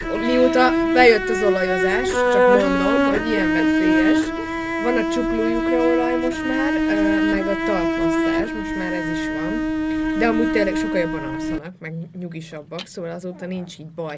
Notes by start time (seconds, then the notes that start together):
0.02 E4
1.05 F#4
2.12 B3
2.60 C#4
3.17 D#4
4.24 E4
6.32 D#4
7.37 E4
8.44 D#4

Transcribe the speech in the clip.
mióta bejött az olajozás, csak mondom, hogy ilyen veszélyes. Van a csuklójukra olaj most már, meg a talpmasszázs, most már ez is van. De amúgy tényleg sokkal jobban alszanak, meg nyugisabbak, szóval azóta nincs így baj.